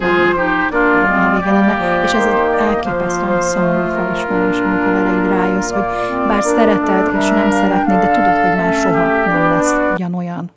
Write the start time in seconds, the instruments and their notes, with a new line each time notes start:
0.00 bassoon F3, clarinet F4, oboe G#4, flute C5
0.36 clarinet D#4, oboe G4
0.70 bassoon A#3, clarinet D4, oboe F4, flute D5
1.05 bassoon G#3, clarinet C4
1.40 bassoon G3, clarinet A#3, oboe G4
1.78 bassoon F3
2.12 bassoon D#3, flute C5
2.52 flute D5
2.65 flute D#5
2.83 bassoon F3, oboe F4, flute C5
3.58 clarinet A3
3.94 flute A#4
4.27 bassoon A#2, clarinet D4
5.68 clarinet A#3, flute D5
6.07 clarinet C4
6.43 bassoon A#3, clarinet D4
6.80 bassoon A3
7.11 bassoon G3, oboe A#4, flute E5
7.50 flute F5
7.69 flute G5
7.86 bassoon D3, oboe A4, flute F5
8.55 bassoon A3, clarinet C#4, flute E5
8.92 oboe G4
9.26 bassoon B3, clarinet D4, flute D5
9.63 oboe F#4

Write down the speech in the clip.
lenne jobb lenne, ha vége lenne, és ez egy elképesztően szomorú felismerés, amikor erre így rájössz, hogy bár szereted és nem szeretnéd, de tudod, hogy már soha nem lesz ugyanolyan,